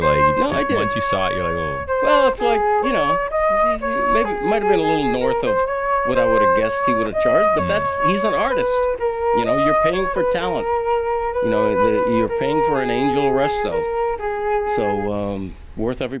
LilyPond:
\new Staff \with { instrumentName = "flute" } { \time 4/4 \tempo 4 = 127 c''4 cis''2. | c''4 gis'4 cis''4 dis''4 | cis''4 gis'2 ais'8 c''8 | cis''4 c''4 cis''4 dis''4 |
cis''2 b'4 ais'4 | dis''4 cis''8 b'8 ais'2 | b'2 ais'4 gis'4~ | gis'4 ais'4 gis'2 | }